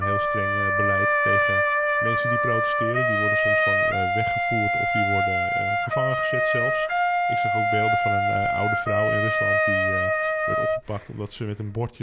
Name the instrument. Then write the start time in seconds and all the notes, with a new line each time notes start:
trumpet
0.00 D5
2.94 D#5
3.91 F5
5.90 D#5
6.89 F5
8.85 D#5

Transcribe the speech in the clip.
heel streng uh, beleid tegen mensen die protesteren. Die worden soms gewoon uh, weggevoerd of die worden gevangen gezet zelfs. Ik zag ook beelden van een oude vrouw in Rusland die werd opgepakt omdat ze met een bordje